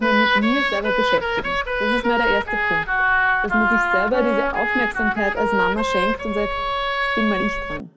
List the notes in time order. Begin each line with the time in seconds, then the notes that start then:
0.01 B4
0.41 C#5
0.83 B4
1.20 A#4
1.43 C#5
1.66 B4
2.03 A#4
2.46 G#4
2.86 F#4
3.49 F4
4.12 C#4
4.54 G#4
4.94 F#4
5.15 G#4
5.35 A#4
5.76 C5
6.18 C#5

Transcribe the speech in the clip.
mal mit mir selber beschäftigen. Das ist mal der erste Punkt. Dass man sich selber diese Aufmerksamkeit als Mama schenkt und sagt, jetzt bin mal ich dran.